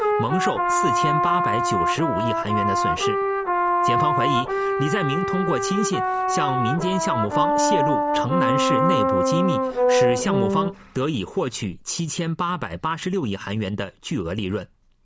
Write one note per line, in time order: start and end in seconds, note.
0.00 0.25 G#4
0.30 0.54 F#4
0.56 1.97 F4
1.97 2.47 E4
2.47 2.97 F4
3.00 3.46 G4
3.46 4.44 F4
4.47 5.92 G4
5.92 6.78 F#4
6.80 7.29 E4
7.29 8.27 D4
8.27 9.74 C4
9.74 10.23 B3
10.24 10.73 G3